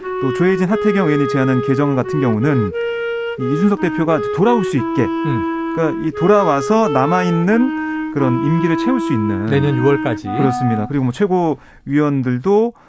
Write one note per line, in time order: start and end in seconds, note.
0.00 0.67 F#4
0.67 2.01 G#4
2.01 2.35 F#4
2.37 2.70 G#4
2.70 3.37 A#4
3.37 3.71 G#4
3.74 4.05 D#4
4.05 4.39 G#4
4.42 4.74 F#4
4.74 6.11 E4
6.11 6.78 G#4
6.78 7.46 A4
7.48 8.14 D#4
8.14 9.50 E4
9.50 10.18 D#4
10.22 10.90 B3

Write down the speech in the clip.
또 조혜진 하태경 의원이 제안한 개정안 같은 경우는 이 이준석 대표가 돌아올 수 있게 음. 그러니까 이 돌아와서 남아 있는 그런 임기를 채울 수 있는 내년 6월까지 그렇습니다. 그리고 뭐 최고 위원들도